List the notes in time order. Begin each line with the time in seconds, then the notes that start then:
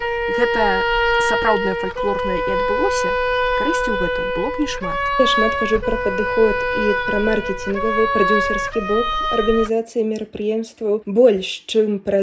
0.00 A#4
1.95 B4
4.81 C#5
5.82 B4
7.74 C#5
8.71 D#5